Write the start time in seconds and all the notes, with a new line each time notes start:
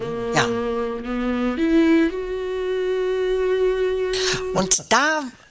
0.00 A#3
1.04 B3
1.57 E4
2.10 F#4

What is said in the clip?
Ne? Ja. Und da